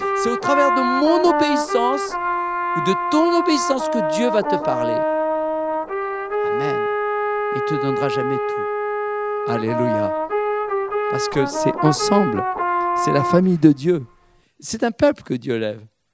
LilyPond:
\new Staff \with { instrumentName = "trombone" } { \time 4/4 \tempo 4 = 143 g'4 f'4. dis'8 d'4 | g'4 f'2.~ | f'4 dis'4. d'8 dis'4~ | dis'2 g'4 gis'4~ |
gis'1~ | gis'2. dis'4~ | dis'8 gis'4 g'8 gis'4 cis'8 dis'8 | f'16 fis'16 gis'4 fis'8 f'2 | }